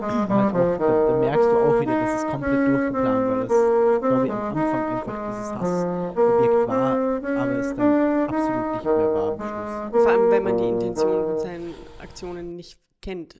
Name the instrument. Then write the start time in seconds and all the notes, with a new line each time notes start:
bassoon
0.00 G#3
0.28 G3
0.52 F3
0.77 D#3
1.32 A#3
1.85 D#4
2.40 C#4
2.92 C4
3.48 A#3
4.01 C4
4.27 G#3
4.53 D#4
5.06 G#3
5.59 F3
6.15 A#3
6.68 C4
7.21 C#4
7.78 D4
8.29 D#4
8.83 D#3
9.37 G#3
9.91 A#3
10.42 A#2
10.95 D#3